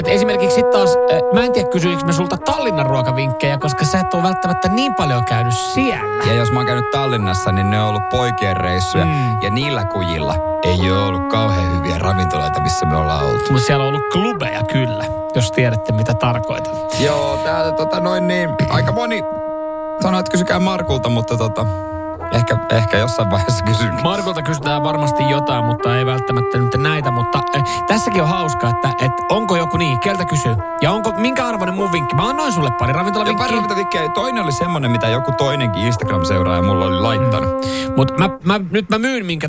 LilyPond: \new Staff \with { instrumentName = "trombone" } { \time 4/4 \tempo 4 = 50 b4. cis'8 dis'4 fis'4~ | fis'4 gis'4 fis'2 | e'8 dis'8 cis'4 fis'4 gis'4 | dis'1~ |
dis'2~ dis'8 e'4.~ | e'8 d'4 g'4 f'4.~ | f'4. e'4 f'4.~ | f'4 e'4 c'2 | }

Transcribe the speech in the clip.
et esimerkiksi sitten taas, äh, mä en tiedä kysyisikö mä sulta Tallinnan ruokavinkkejä, koska sä et ole välttämättä niin paljon käynyt siellä. Ja jos mä oon käynyt Tallinnassa, niin ne on ollut poikien reissuja. Mm. Ja niillä kujilla ei ole ollut kauhean hyviä ravintoloita, missä me ollaan oltu. Mutta siellä on ollut klubeja kyllä, jos tiedätte mitä tarkoitan. Joo, täällä tota noin niin, aika moni sanoi, että kysykää Markulta, mutta tota, ehkä, ehkä jossain vaiheessa kysyn. Markulta kysytään varmasti jotain, mutta ei välttämättä nyt näitä. Mutta äh, tässäkin on hauska, että, että onko joku niin, keltä kysyy. Ja onko, minkä arvoinen mun vinkki? Mä annoin sulle pari ravintolavinkkiä. ravintovinkkiä. Toinen oli semmonen, mitä joku toinenkin Instagram-seuraaja mulla oli laittanut. Mm. Mutta mä, mä, nyt mä myyn, minkä